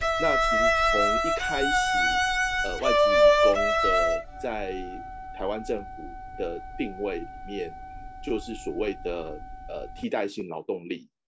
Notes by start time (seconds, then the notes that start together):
0.01 E5
1.38 F#5
2.83 D5
3.55 E5
4.24 F#5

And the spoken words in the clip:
那其实从一开始呃外籍移工的在台湾政府的定位里面，就是所谓的。呃，替代性劳动力，